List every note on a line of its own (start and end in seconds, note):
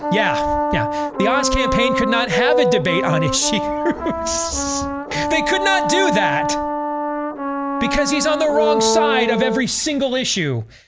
0.00 1.13 D4
1.15 2.27 C4
2.27 2.83 B3
2.83 3.39 C4
3.39 3.96 D4
3.99 4.52 E4
4.52 5.09 C#4
5.13 7.35 D4
7.35 8.48 C#4
8.50 9.63 A3